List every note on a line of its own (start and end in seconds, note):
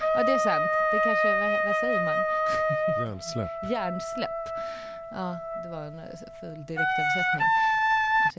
0.00 3.09 D#5
3.09 6.75 E5
6.75 7.37 F#5
7.39 8.30 A5